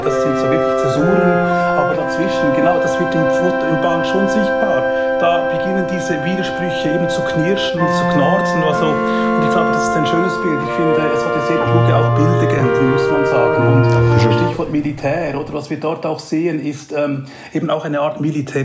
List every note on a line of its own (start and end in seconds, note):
0.00 0.97 C4
0.00 0.98 G4
0.00 10.66 C5
0.00 0.98 E5
0.98 1.95 F3
0.98 1.47 G#4
0.98 1.95 F5
1.47 1.93 F4
1.93 7.77 C4
1.93 7.73 E4
1.93 7.77 G5
7.77 8.74 F3
7.77 13.06 F4
7.77 8.71 A5
8.71 10.63 A3
8.71 10.64 F5
10.63 11.59 A#3
10.63 12.11 A#4
10.63 12.59 D5
11.63 12.58 A#2
12.11 12.59 G#4
12.58 13.55 D#3
12.58 13.56 G4
12.58 14.53 A#4
13.06 14.03 D#4
13.56 14.52 A#2
13.56 14.54 F4
14.07 14.55 D4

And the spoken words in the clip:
das sind so wirklich Zäsuren, aber dazwischen, genau, das wird im Foto, im Band schon sichtbar. Da beginnen diese Widersprüche eben zu knirschen und zu knarzen, also, und ich glaube, das ist ein schönes Bild. Ich finde, es hat ja sehr kluge auch Bildlegenden, muss man sagen. Und Dankeschön. Stichwort Militär, oder was wir dort auch sehen, ist ähm, eben auch eine Art Militär